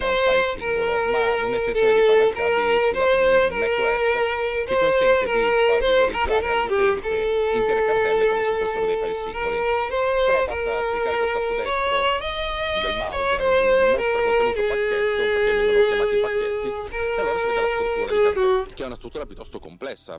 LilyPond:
\new Staff \with { instrumentName = "violin" } { \time 4/4 \tempo 4 = 103 c''4 ais'2 a'4 | ais'4 c''4 ais'2 | c''4 ais'4 c''8 ais'16 a'16 ais'8 g'8 | a'1 |
ais'4 c''4 ais'2 | cis''4 dis''4. cis''8 c''4 | ais'4 gis'2.~ | gis'4 ais'2 gis'8 fis'8 | }